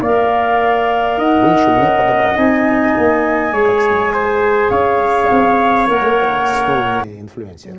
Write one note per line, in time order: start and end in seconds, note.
0.00 1.17 A#3
0.00 2.35 A#4
0.00 1.18 D5
0.00 1.19 F5
1.17 1.75 D#4
1.17 3.53 D#5
1.17 2.37 F#5
1.79 2.36 C#4
2.35 2.95 C4
2.35 3.51 D#4
2.35 4.70 G#5
2.97 3.52 A#3
3.51 4.69 G#3
3.51 5.87 G#4
3.51 4.12 C#5
4.13 4.70 C5
4.70 5.28 C#4
4.70 7.04 C#5
4.70 5.87 F5
5.30 5.88 C4
5.87 7.04 A#3
5.87 7.04 A#4
5.87 7.04 F#5